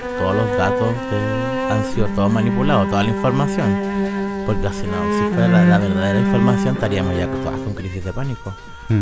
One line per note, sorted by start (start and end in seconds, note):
0.00 0.95 B3
0.95 1.91 C4
1.94 4.84 G3
4.84 5.31 G#3
5.31 5.79 F3
5.79 6.76 G3
6.77 7.74 C3